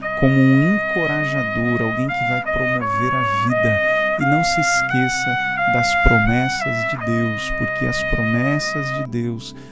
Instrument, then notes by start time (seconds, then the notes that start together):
trumpet
0.01 D#5
2.08 F5
2.45 D#5
2.80 C#5
3.49 D#5
4.20 F5
4.89 F#5
5.57 F5
6.27 F#5
6.61 E5
7.00 D#5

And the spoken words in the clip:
como um encorajador, alguém que vai promover a vida. E não se esqueça das promessas de Deus, porque as promessas de Deus